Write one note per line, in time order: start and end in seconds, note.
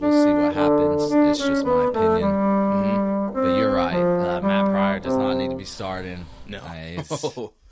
0.00 0.54 D4
0.54 1.08 D3
1.08 1.36 D4
1.38 1.63 C#4
1.63 1.91 B3
1.93 2.19 A3
2.19 3.32 G3
3.33 3.89 C4
3.90 4.41 F3
4.41 4.97 G3
5.02 5.58 C3